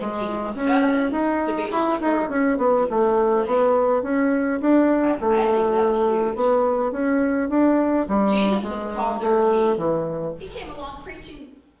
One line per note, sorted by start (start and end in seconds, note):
0.00 0.55 G#3
0.55 1.11 C#4
1.11 1.68 D#4
1.71 2.00 E4
2.00 2.29 D#4
2.29 2.57 C#4
2.57 2.86 B3
2.90 3.46 A3
3.46 4.02 B3
4.02 4.60 C#4
4.60 5.18 D4
5.20 6.35 A3
6.35 6.91 B3
6.91 7.49 C#4
7.49 8.06 D4
8.08 8.62 G3
8.62 9.19 G#3
9.20 9.77 A3
9.77 10.34 E3